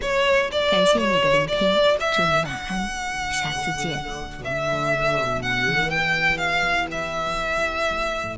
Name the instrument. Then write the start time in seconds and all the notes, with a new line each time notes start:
violin
0.01 C#5
0.51 D5
0.97 C#5
1.48 D5
2.00 E5
2.45 F#5
4.44 E5
5.42 F#5
5.89 G5
6.37 F5
6.91 E5